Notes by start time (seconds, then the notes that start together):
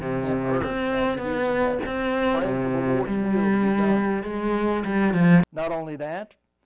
0.00 C3
0.63 C4
1.17 B3
1.85 C4
2.42 C3
3.07 G3
4.23 G#3
4.84 G3
5.13 F3